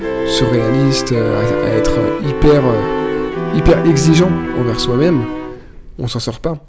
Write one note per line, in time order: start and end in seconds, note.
0.00 1.12 C3
0.00 1.11 E4
0.00 0.56 A4
0.00 1.13 C5
0.57 1.12 G4
1.11 2.20 D3
1.11 2.21 D4
1.11 1.69 F4
1.11 2.22 B4
1.70 2.23 E4
2.20 3.31 D#3
2.20 3.32 C4
2.20 3.90 F#4
2.20 3.32 A4
3.32 3.89 E3
3.32 5.56 B3
3.32 4.43 G4
3.89 4.45 E2
3.89 4.98 E4
4.45 5.56 B2
4.45 5.56 F#4
4.98 5.54 D#4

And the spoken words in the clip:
surréaliste, euh, à, être hyper hyper exigeant envers soi-même, on s'en sort pas.